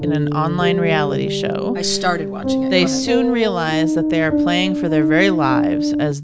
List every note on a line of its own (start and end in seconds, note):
0.00 0.58 D3
0.58 2.42 G3
2.43 3.04 C4
3.06 3.67 A#3
3.67 4.28 D#4
4.29 4.87 D4
4.87 5.48 D#4
5.48 6.09 D4